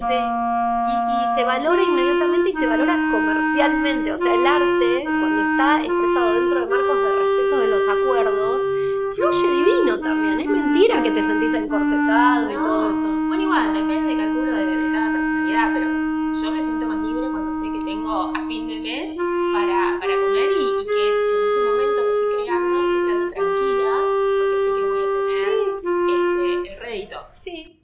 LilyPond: \new Staff \with { instrumentName = "clarinet" } { \time 4/4 \tempo 4 = 72 ais2 f'4 dis'4~ | dis'4 f'4 dis'4 f'4 | g'2. f'4 | dis'8 d'8 dis'4 d'4 dis'4~ |
dis'1~ | dis'2. f'4 | g'4 gis'2 f'4 | g'2. f'4 | }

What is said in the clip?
Sí. Y, y se valora inmediatamente y se valora comercialmente. O sea, el arte, cuando está expresado dentro de marcos de respeto de los acuerdos, fluye divino también. Es mentira que te sentís encorsetado y todo eso. Bueno, igual, depende, calculo, de, de cada personalidad, pero yo me siento más libre cuando sé que tengo a fin de mes para, para comer y, y que es en ese momento que estoy creando, estoy creando tranquila, porque sé que voy a tener Sí, este, el rédito. sí.